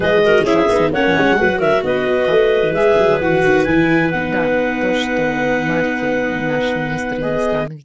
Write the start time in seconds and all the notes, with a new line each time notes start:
0.00 G#3 G#4 B4 D#5
0.24 F#4 A#4
0.44 C#4 E4 G#4 E5
0.68 B3 D#4
0.92 A#3 C#4 C#5 F#5
1.17 G#3
1.37 F#3 F#4 B4
1.58 A#4 E5
1.83 B3 B4 D#5
2.29 A3
2.72 G#3 G#4 E5
2.98 F#3
3.20 E3 F#4 F#5
3.44 D#3
3.64 E3 E4 G#5
4.10 B3 D#4 F#5
7.21 G#4 D#5